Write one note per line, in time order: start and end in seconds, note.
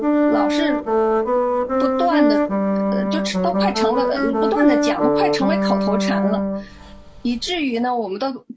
0.00 0.82 D4
0.85 1.24 A3
1.24 1.65 B3
1.68 2.09 C4
2.09 2.48 D4
2.48 3.30 G3
3.33 3.52 F#3
3.52 3.73 G3
3.73 3.92 A3
3.92 4.12 B3
4.13 4.32 C#4
4.32 4.52 A3
4.54 4.95 D4
4.97 5.38 D3
5.39 6.62 G3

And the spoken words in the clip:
老是不断的，呃，就都快成了，呃，不断的讲，都快成为口头禅了，以至于呢，我们都